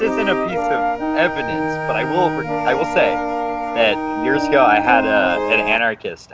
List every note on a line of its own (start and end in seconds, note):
0.00 0.48 C4
0.00 0.49 D#4
0.00 0.48 G4
0.00 0.48 D#5
0.48 0.97 A#3
0.48 0.97 D4
0.48 4.83 A#4
0.48 0.96 F5
0.97 2.41 D#4
0.97 1.45 D#4
0.97 2.43 G5
1.48 2.43 D#3
2.43 3.86 A#3
2.43 3.86 D4
2.43 3.87 F5
3.86 4.34 D#4
3.86 5.78 D#4
3.86 5.31 G5
4.34 4.82 D4
4.83 5.32 C4
4.83 5.78 C5
5.31 5.78 G#3
5.31 5.78 G#5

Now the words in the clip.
isn't a piece of evidence, but I will. I will say that years ago I had a an anarchist